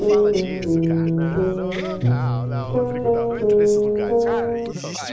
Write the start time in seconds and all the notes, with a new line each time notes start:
0.00 G#3
0.32 F#3
0.64 E3
1.35 F#3
2.01 B2
2.73 B3
3.04 A#3
3.40 G#3
4.08 A#3